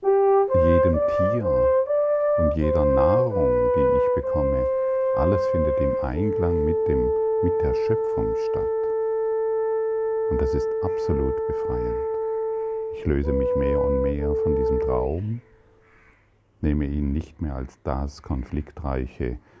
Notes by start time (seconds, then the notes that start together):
0.02 G4
0.48 C5
0.93 D5
1.42 C5
1.86 D5
2.60 C5
3.30 B4
4.22 C5
6.13 A4
13.23 B4
14.18 A4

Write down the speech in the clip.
jedem Tier und jeder Nahrung, die ich bekomme. Alles findet im Einklang mit, dem, mit der Schöpfung statt. Und das ist absolut befreiend. Ich löse mich mehr und mehr von diesem Traum, nehme ihn nicht mehr als das konfliktreiche